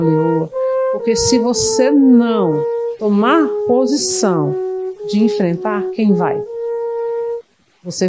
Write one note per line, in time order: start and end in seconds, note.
0.00 0.49 A#4
0.52 0.99 C5
0.99 1.49 A#4
1.51 1.98 A4
1.98 2.98 A#4
2.99 3.96 G#4
3.96 4.95 F#4
4.96 5.45 G#4
5.47 5.96 F#4
5.96 6.45 G#4
6.45 7.41 A#4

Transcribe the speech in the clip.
leoa. Porque se você não tomar posição de enfrentar, quem vai? Você